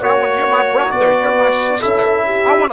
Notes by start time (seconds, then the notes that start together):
0.00 A#3 F#4 C#5
0.90 B3 B4 D5
1.79 C#4 E4 A4 E5
2.25 G4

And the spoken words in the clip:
thing I want, you're my brother, you're my sister. I want